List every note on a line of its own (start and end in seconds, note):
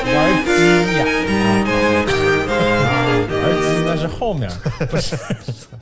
0.00 0.41 C4
0.00 0.44 D#4
0.00 0.42 C5
0.00 0.45 G#5
0.42 0.83 D4
0.42 0.84 F4
0.42 1.64 A#4
0.42 0.86 F5
0.83 1.24 D#4
0.83 2.87 D#4
0.83 1.05 G5
1.05 1.25 G#5
1.27 1.65 G3
1.27 1.65 A#5
1.65 2.06 G#3
1.65 2.06 C5
1.65 2.05 G#5
2.06 2.47 D#3
2.06 2.45 G4
2.06 2.47 G5
2.45 2.86 G#3
2.45 2.86 C5
2.45 3.28 F5
2.86 3.27 A#3
2.86 3.28 D4
2.86 3.06 A#4
3.06 3.26 G#4
3.28 4.10 D#3
3.28 4.10 A#3
3.28 4.09 G4
3.28 4.10 D#5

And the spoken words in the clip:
玩鸡眼了，啊啊鸡眼啊！玩鸡那是后面，不是，